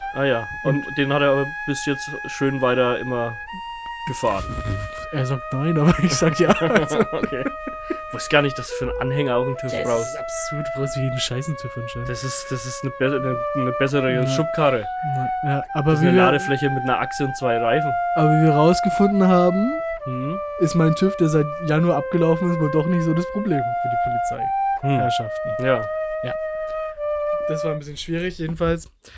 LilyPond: \new Staff \with { instrumentName = "flute" } { \time 4/4 \tempo 4 = 69 gis''1 | ais''4 dis''2.~ | dis''2 b'4 e''4~ | e''4 cis''2 d''4 |
e''4 fis''4 g''2 | f''2 e''4 d''4~ | d''4 c''2 f''4 | g''8 f''8 dis''2 d''4 | }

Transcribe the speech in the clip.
Ah ja. Und, den hat er aber bis jetzt schön weiter immer gefahren. Er sagt nein, aber ich sag ja. Also, okay. Ich wusste gar nicht, dass du für einen Anhänger auch einen TÜV das ist brauchst. absurd, du brauchst jeden scheißen TÜV anscheinend. Das ist, das ist eine, be eine, eine bessere Ja. Schubkarre. Ja, aber, Das ist eine wir, Ladefläche mit einer Achse und zwei Reifen. aber wie wir rausgefunden haben, Hm. ist mein TÜV, der seit Januar abgelaufen ist, wohl doch nicht so das Problem für die Hm. Polizeiherrschaften. Ja. Das war ein bisschen schwierig, jedenfalls.